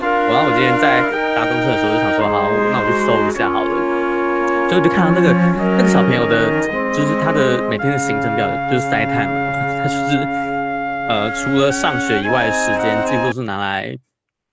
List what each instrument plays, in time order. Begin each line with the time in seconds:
0.00 cello D4, trombone F4, clarinet A#4, trumpet F5
1.11 cello D#4, trombone D#4, trumpet G5
2.20 cello G#3, clarinet G#4, trumpet C5
2.82 clarinet F#4
3.34 cello A#3, trombone C#4, clarinet F4, trumpet C#5
4.98 cello F3
5.55 cello F#3, clarinet A#4, trumpet D#5
6.16 cello D#3
6.69 cello G#3, trombone C4, clarinet G#4
7.78 cello C#3, trombone C#4, trumpet F5
11.13 cello C#4
11.68 trumpet F#5
12.22 cello C4, trombone D#4, trumpet G#5
12.78 trumpet F#5
13.06 trumpet G#5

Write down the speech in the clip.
然后我今天在搭公车的时候就想说，好，那我去搜一下好了，就就看到那个那个小朋友的。就是他的每天的行程表就是塞太满了吧？他就是呃，除了上学以外的时间，几乎都是拿来，